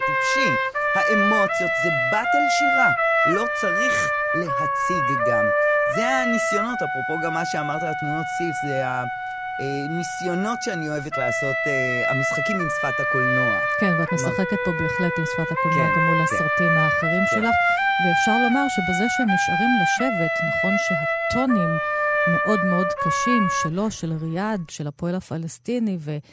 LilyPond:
\new Staff \with { instrumentName = "trumpet" } { \time 4/4 \tempo 4 = 81 c''4 d''4 e''4 f''4 | e''8 d''4. cis''4 d''4 | e''4 fis''2.~ | fis''2. e''4~ |
e''4 d''2 b'4~ | b'4 c''4 d''4 e''8 f''8 | g''4 fis''4 g''4 e''4~ | e''4 d''2 cis''4 | }